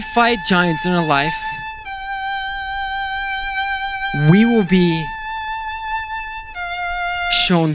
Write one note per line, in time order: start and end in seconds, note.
0.00 1.85 A5
1.85 4.66 G5
4.67 6.54 A5
6.54 7.48 F5